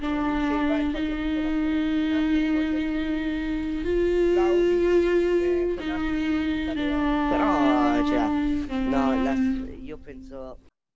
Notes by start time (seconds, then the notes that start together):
0.00 D4
0.94 D#4
3.84 F4
5.79 D#4
6.75 D4
8.68 C4